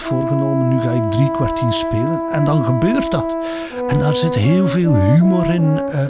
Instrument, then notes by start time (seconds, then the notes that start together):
horn
0.01 E4
3.70 B3
4.41 C#4
4.84 D4
5.20 E4
5.57 C#4